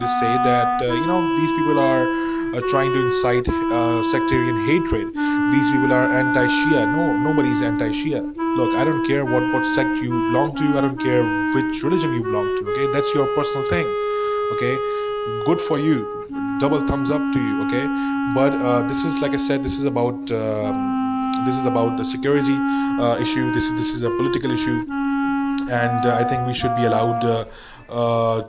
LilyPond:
\new Staff \with { instrumentName = "clarinet" } { \time 4/4 \tempo 4 = 70 b4 e'2 fis'4 | e'2 d'2~ | d'4.~ d'16 e'4 dis'4 e'16~ | e'16 cis'8 dis'4 e'8 fis'8 gis'4~ gis'16~ |
gis'2. cis'4~ | cis'1 | c'2 cis'4 dis'4 | f'8 dis'8 cis'4 b4 ais4 | }